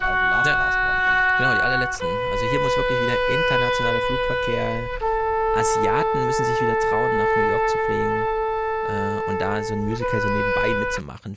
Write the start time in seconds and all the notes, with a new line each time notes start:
0.00 F#4
2.00 B4
5.00 A4
10.00 B4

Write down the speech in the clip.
also Last Ja. Last One in. Genau, die allerletzten. Also hier muss wirklich wieder internationaler Flugverkehr. Asiaten müssen sich wieder trauen, nach New York zu fliegen äh, und da so ein Musical so nebenbei mitzumachen